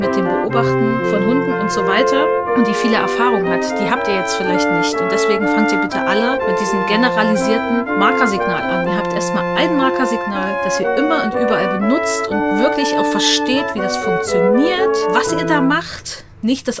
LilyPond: <<
  \new Staff \with { instrumentName = "trumpet" } { \time 4/4 \tempo 4 = 122 g'4 c''2.~ | c''4 d''2 dis''8 f''8 | g''4~ g''16 f''8. e''4 f''4 | g''4 a''2 g''4 |
f''4 g''4 a''2~ | a''4 gis''4 fis''4 d''4 | e''4 fis''4 a''2 | fis''4 e''8 d''8 cis''4 b'4 | }
  \new Staff \with { instrumentName = "horn" } { \time 4/4 e'8 f'8 g'4 a'4. ais'8 | c''4 ais'8 gis'8 g'4. a'8 | ais'8 a'2.~ a'8 | c''4. ais'8 c''4. ais'8 |
a'4 d''8 c''2~ c''8~ | c''4 cis''2 b'4 | a'1 | d''8 cis''8 b'4 a'2 | }
  \new Staff \with { instrumentName = "trombone" } { \time 4/4 c'8 d'8 c'2 f'4~ | f'2~ f'8 g'8 dis'4 | e'4 d'4 cis'4 d'4 | e'4 f'2 e'4 |
f'4. e'8 f'2~ | f'2 fis'2 | e'4 d'2~ d'8 e'8 | fis'4 b4 cis'8 d'8 e'4 | }
  \new Staff \with { instrumentName = "tuba" } { \time 4/4 c'4 c4 f4. g8 | a4 ais4 b4 c'4 | cis'4 d'4 a4 d'4 | c'8 ais8 a8 g8 f4 c'4 |
d'8 c'8 ais8 c'8 f2 | f'4 cis'4 ais4 b4 | cis'4 d'2~ d'8 cis'8 | b8 a8 gis4 a4 e4 | }
>>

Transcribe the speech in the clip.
mit dem Beobachten von Hunden und so weiter und die viele Erfahrung hat, die habt ihr jetzt vielleicht nicht. Und deswegen fangt ihr bitte alle mit diesem generalisierten Markersignal an. Ihr habt erstmal ein Markersignal, das ihr immer und überall benutzt und wirklich auch versteht, wie das funktioniert, was ihr da macht, nicht das